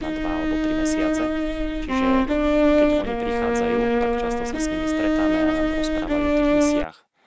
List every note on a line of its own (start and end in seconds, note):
0.01 1.87 D#4
1.87 2.25 C4
2.28 3.04 D4
3.05 4.53 A#3
4.53 6.05 D#4
6.08 6.84 D4